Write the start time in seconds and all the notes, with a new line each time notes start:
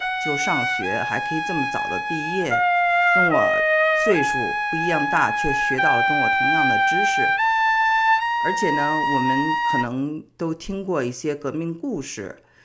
0.00 F#5
0.82 G#5
2.50 F5
3.30 D#5
4.13 G#5
5.77 G5
7.37 A5
8.20 A#5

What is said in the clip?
就上学，还可以这么早的毕业，跟我岁数不一样大，却学到了跟我同样的知识。而且呢，我们可能都听过一些革命故事。